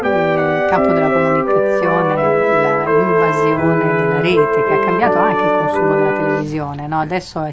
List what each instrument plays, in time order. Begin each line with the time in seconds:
0.00 tuba B3, trombone G4, horn D5, trumpet G5
0.37 trumpet F#5
0.74 tuba C4, trumpet E5
1.09 horn C5
1.44 tuba G3, horn B4, trumpet D5
1.83 trombone F#4
2.16 tuba G#3, trombone E4, trumpet E5
2.85 tuba A3, horn A4, trumpet C5
3.57 tuba E3, horn G#4, trumpet B4
4.31 tuba A3, horn A4, trumpet C5
4.66 tuba G3
5.01 tuba F#3, trombone D4, trumpet D5
5.71 tuba G3, horn G4, trumpet B4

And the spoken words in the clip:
nel campo della comunicazione la- l'invasione della rete che ha cambiato anche il consumo della televisione? no? Adesso è